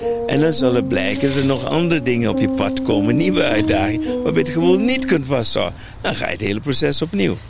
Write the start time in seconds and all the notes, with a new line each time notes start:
0.00 A#3
0.57 C4
1.14 C#4
2.31 C4
2.88 D4
3.47 D#4
4.05 B3
4.59 C4